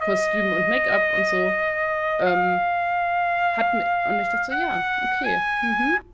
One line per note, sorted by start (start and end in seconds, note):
0.00 2.25 D#5
2.25 4.50 F5
4.50 5.24 F#5
5.24 5.99 G#5